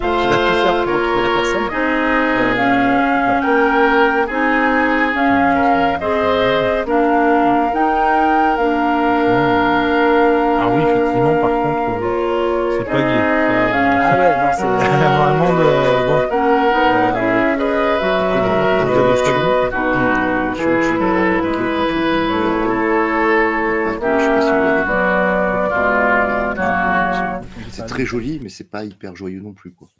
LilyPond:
<<
  \new Staff \with { instrumentName = "flute" } { \time 4/4 \tempo 4 = 70 f''4 cis''4 dis''4 f''4 | g''4 gis''4 f''4 dis''4 | f''4 g''4 f''2~ | f''2 cis''4 dis''4 |
f''4 fis''4 dis''4 fis''4 | e''8 dis''8 e''4 dis''4 b'4~ | b'2 cis''2 | e''4 d''2 cis''4 | }
  \new Staff \with { instrumentName = "oboe" } { \time 4/4 c''4 ais'4 gis'2 | ais'4 gis'4. ais'8 c''4 | ais'1~ | ais'2. gis'4~ |
gis'4 ais'4 b'4 ais'4 | gis'8 b'4 ais'8 b'4 fis'4 | gis'8 a'8 b'4. a'4. | g'8 fis'4. f'4 fis'4 | }
  \new Staff \with { instrumentName = "clarinet" } { \time 4/4 f'2 dis'4 cis'4~ | cis'4 dis'4 cis'4 gis'4 | d'4 dis'4 d'2~ | d'2 f'4 dis'4 |
cis'4 fis'2 cis'8 dis'8 | e'8 gis'8 fis'2 dis'4 | e'1 | cis'4 fis4 gis4 ais4 | }
  \new Staff \with { instrumentName = "bassoon" } { \time 4/4 a4 ais4 c'4 cis'4 | ais4 c'4 cis'4 c'4 | ais4 dis'4 ais2~ | ais2. c'4 |
cis'4 fis4 b4 ais8 b8 | cis'4 fis4 b4 b,4 | e8 fis8 gis8 e8 a2 | ais4 b4 b,4 fis4 | }
>>